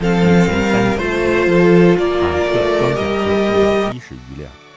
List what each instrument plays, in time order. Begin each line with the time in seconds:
0.00 cello F3, viola C4, violin A4 F5
0.49 cello G3, violin A#4
0.97 cello A3, viola F4, violin C5
1.46 cello F3, violin A4
1.97 cello A#3, violin A#4 D5
2.46 cello A3
2.93 cello G3, viola G4, violin D#5